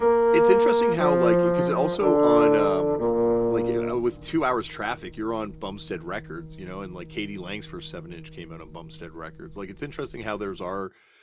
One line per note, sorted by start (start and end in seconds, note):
0.00 0.96 A#3
0.97 1.96 F3
1.99 2.98 D3
2.98 3.94 A#2
3.94 10.81 D#3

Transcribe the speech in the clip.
It's interesting how like because also on um like uh, with two hours traffic, you're on Bumstead Records, you know, and like k.d. lang's first seven inch came out on Bumstead Records. Like it's interesting how there's are